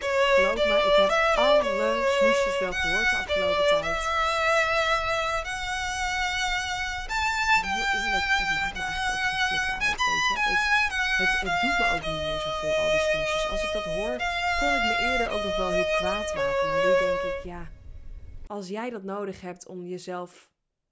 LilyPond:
\new Staff \with { instrumentName = "violin" } { \time 4/4 \tempo 4 = 110 cis''4 d''4 e''8 d''8 cis''4~ | cis''4 fis''4 d''4 e''4~ | e''2 fis''2~ | fis''4 a''4 g''2 |
fis''2 gis''16 b''8. gis''4 | fis''4 f''4 dis''2~ | dis''2 f''2 | dis''2 cis''2 | }